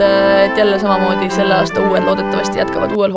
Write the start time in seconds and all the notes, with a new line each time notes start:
0.00 A2 C4 E4 A4
0.43 A3
0.65 F#4
0.85 G3 D4 G4 B4
1.27 F#3 E4 C5
1.49 E3
1.68 F#3 D4 A4 D5
1.92 C5
2.12 G3 G4 B4
2.54 C3 E4 A4
2.76 B4
2.87 C5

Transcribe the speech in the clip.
äh, et jälle samamoodi selle aasta uued loodetavasti jätkavad uuel